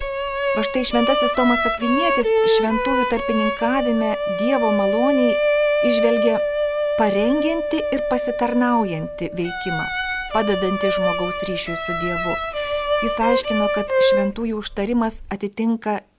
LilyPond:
\new Staff \with { instrumentName = "violin" } { \time 4/4 \tempo 4 = 134 cis''2 d''4 e''4 | cis''4 a'4 b'4 cis''4 | d''1~ | d''1~ |
d''1~ | d''4 fis''2 d''4~ | d''2 e''2 | d''4. c''8 d''4 c''4 | }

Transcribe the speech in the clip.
Va štai šventasis Tomas Akvinietis šventųjų tarpininkavime Dievo maloniai išvelgia parengianti ir pasitarnaujanti veikimą, padedanti žmogaus ryšiui su Dievu. Jis aiškino, kad šventųjų užtarimas atitinka